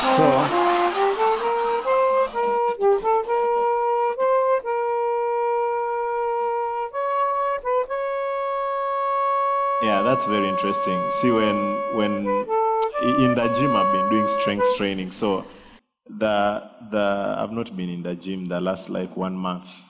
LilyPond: \new Staff \with { instrumentName = "saxophone" } { \time 4/4 \tempo 4 = 130 c'4 f'4 g'8 a'8 ais'4 | c''4 ais'4 g'8 a'8 ais'4~ | ais'4 c''4 ais'2~ | ais'2. cis''4~ |
cis''8 b'8 cis''2.~ | cis''1~ | cis''2~ cis''8 b'8 a'4 | d''4 cis''2~ cis''8 b'8 | }